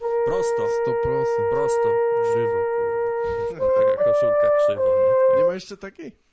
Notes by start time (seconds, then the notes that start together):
0.00 A#4
3.58 C5
3.97 D5
4.76 C5